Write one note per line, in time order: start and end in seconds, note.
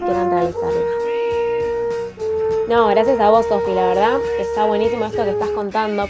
0.00 0.51 F4
0.54 2.15 A#4
2.17 2.69 A4
2.69 5.09 A#4
5.09 5.62 G#4